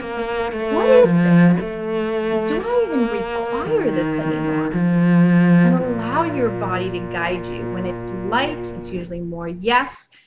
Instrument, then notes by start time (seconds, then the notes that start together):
cello
0.00 A#3
0.52 A3
1.03 F3
1.60 A3
2.61 A#3
3.65 D#3
4.73 F3
5.79 A#2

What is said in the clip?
like, what is this? And do I even require this anymore? And allow your body to guide you. When it's light, it's usually more yes.